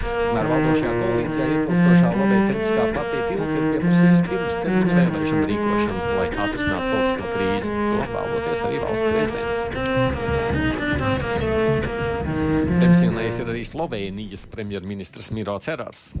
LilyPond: \new Staff \with { instrumentName = "cello" } { \time 4/4 \tempo 4 = 142 ais4 dis4 ais,4 dis4 | f4 g4 a4 ais4 | dis4 f4 ais4 fis8 f8 | dis4 gis4 ais4 dis'8 d'8 |
c'4 ais4 gis4 ais4~ | ais4 a4 ais4 c'4 | ais4 dis'8 d'8 c'8 ais8 a4 | ais4 dis4 f4 ais,4 | }